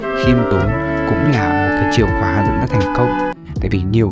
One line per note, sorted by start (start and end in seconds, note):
0.00 0.68 C4
0.00 0.67 G4
0.00 0.34 C5
0.00 1.33 E5
0.36 0.66 A#4
0.66 1.34 C#4
0.66 1.35 E4
0.66 2.66 A4
1.33 2.00 D4
1.33 2.01 D4
1.33 1.65 F#5
1.65 1.98 G#5
2.00 2.66 C#4
2.00 2.67 E4
2.00 2.67 A5
2.66 3.33 B3
2.66 3.33 D4
2.66 3.33 B4
2.66 3.33 G#5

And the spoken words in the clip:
khiêm tốn cũng là một cái chìa khóa dẫn tới thành công tại vì nhiều